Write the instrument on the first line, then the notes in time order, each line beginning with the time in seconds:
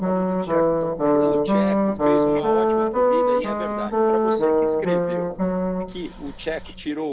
bassoon
0.00 F#3
0.46 E3
0.98 D3
1.46 G3
1.98 D3
2.42 A3
2.92 B3
3.43 G#3
3.90 A3
4.37 D#3
4.84 F3
5.37 F#3